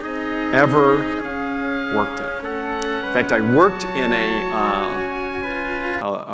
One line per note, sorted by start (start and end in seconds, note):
0.00 1.23 C4
0.00 1.20 D#4
0.00 2.42 G#4
0.00 1.22 D#5
1.20 3.60 C#4
1.20 2.41 C#4
1.20 2.43 F5
2.41 3.01 A3
2.41 3.02 A4
2.41 3.60 F#5
3.02 3.59 G#3
3.02 3.62 B4
3.59 4.79 F#3
3.59 5.43 F#4
3.59 5.42 C#5
3.59 4.80 A5
4.82 6.02 C#4
4.82 6.02 G#5
5.42 6.02 F4
5.42 6.02 B4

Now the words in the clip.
ever worked in. In fact, I worked in a, uh, a,